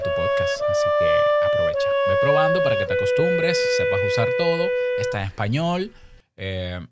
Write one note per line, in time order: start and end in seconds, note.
0.00 0.58 C#5
0.59 1.73 D5
1.73 2.87 C#5
2.87 5.18 B4